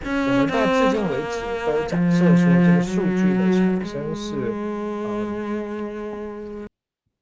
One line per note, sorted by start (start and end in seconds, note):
0.05 0.48 C#4
0.48 0.95 C4
0.95 1.90 A#3
1.91 2.85 F3
2.85 3.81 F#3
3.83 6.67 G#3